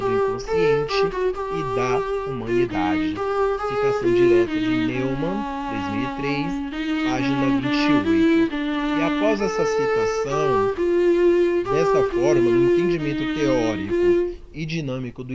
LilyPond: \new Staff \with { instrumentName = "viola" } { \time 4/4 \tempo 4 = 134 g'4 a'4 g'8 fis'8 g'4~ | g'4. f'8 dis'4 g'4 | gis'4 f'4 dis'4 cis'4~ | cis'2. dis'4 |
cis'4 d'4 e'4 d'4~ | d'4 a'2 g'4 | f'2 g'4 f'4~ | f'4 dis'2 f'4 | }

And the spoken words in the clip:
do inconsciente e da humanidade. Citação direta de Neumann, 2003, página 28. E após essa citação, dessa forma, no entendimento teórico e dinâmico do